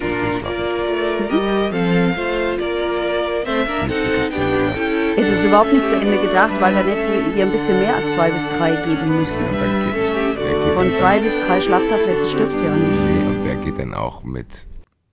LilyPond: <<
  \new Staff \with { instrumentName = "violin" } { \time 4/4 \tempo 4 = 139 ais'4 d''2 dis''4 | f''2 d''2 | e''4 fis''4 g''2 | fis''4 e''4 d''4 e''4~ |
e''4 fis''2.~ | fis''2 e''2 | d''4 e''4 g''4 a'4~ | a'8 g'2.~ g'8 | }
  \new Staff \with { instrumentName = "violin" } { \time 4/4 f'4 ais'2. | a'4 c''4 ais'2 | c''8 ais'8 a'4 g'4 a'4~ | a'4. g'8 fis'4 b'4 |
a'1~ | a'4 b'2 a'8 g'8 | fis'4 a'4. g'4 e'8 | fis'4 d'2. | }
  \new Staff \with { instrumentName = "viola" } { \time 4/4 d'4 f'2 g'4 | c'4 f'2. | c'8 d'8 dis'4 d'4 e'4 | d'4 cis'4 d'2 |
cis'4 d'2.~ | d'2. cis'4 | a4 c'4 d'4 e'4 | d'8 c'8 b2. | }
  \new Staff \with { instrumentName = "cello" } { \time 4/4 ais,4 ais4 a4 g4 | f4 a4 ais2 | a8 ais8 c'4 b4 cis'4 | d'4 a4 b8 a8 g4 |
a4 d2. | d'8 cis'8 b8 a8 g4 a4 | d4 a4 b4 c'8 a8 | d4 g,2. | }
>>